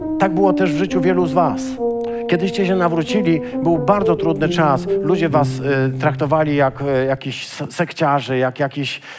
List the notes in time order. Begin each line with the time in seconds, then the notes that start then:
0.00 D#4
0.42 D4
0.89 C4
1.77 A#3
3.08 B3
3.52 C4
3.74 B3
4.00 A3
4.17 G3
4.43 F3
4.85 G3
5.29 C3